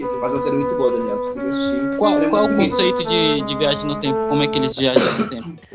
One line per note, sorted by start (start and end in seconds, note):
0.00 1.35 B3
1.35 2.01 C#4
2.01 2.32 D4
2.32 2.65 C#4
2.70 3.03 B3
3.03 3.37 A3
3.37 4.03 G#3
4.03 4.71 A3